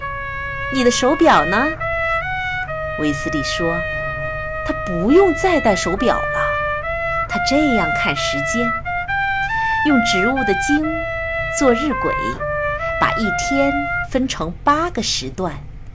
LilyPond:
\new Staff \with { instrumentName = "trumpet" } { \time 4/4 \tempo 4 = 136 cis''2. dis''4 | e''4 fis''4 dis''2~ | dis''2.~ dis''8 e''8~ | e''4. d''2 e''8~ |
e''8 f''2 e''4. | f''8 g''4 a''4 f''4 g''8~ | g''8 e''2~ e''8 c''4 | d''4 e''4 f''2 | }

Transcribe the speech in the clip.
：“你的手表呢？”威斯利说：“他不用再戴手表了，他这样看时间，用植物的茎做日晷，把一天分成八个时段。”